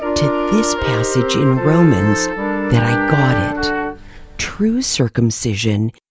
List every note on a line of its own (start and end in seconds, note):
0.00 0.79 D4
0.00 0.80 F4
0.00 1.55 A#4
0.00 0.77 D5
0.77 1.18 D#4
0.77 1.57 G4
0.77 2.35 C5
1.18 1.57 C4
1.55 2.35 F3
1.55 1.94 F4
1.55 2.74 A4
1.94 2.34 D#4
2.35 2.73 G3
2.35 3.95 D4
2.35 3.15 A#4
2.73 3.13 G2
2.73 3.54 G4
3.13 3.92 D3
3.13 3.94 A4
3.55 3.94 F#4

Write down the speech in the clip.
to this passage in Romans that I got it. True circumcision